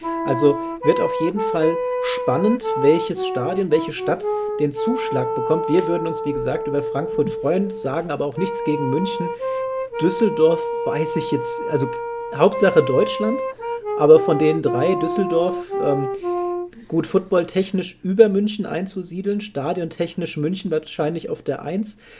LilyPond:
\new Staff \with { instrumentName = "saxophone" } { \time 4/4 \tempo 4 = 115 e'4. b'4 a'8 b'4~ | b'4 a'4 fis'4 e'8 fis'8 | gis'4 a'2.~ | a'1 |
ais'2 c''4 ais'4~ | ais'1 | c''2 ais'8 gis'8 g'4 | f'2 g'4 f'4 | }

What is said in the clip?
Also wird auf jeden Fall spannend, welches Stadion, welche Stadt den Zuschlag bekommt. Wir würden uns, wie gesagt, über Frankfurt freuen, sagen aber auch nichts gegen München. Düsseldorf weiß ich jetzt, also Hauptsache Deutschland, aber von den drei Düsseldorf ähm, gut footballtechnisch über München einzusiedeln, stadiontechnisch München wahrscheinlich auf der 1.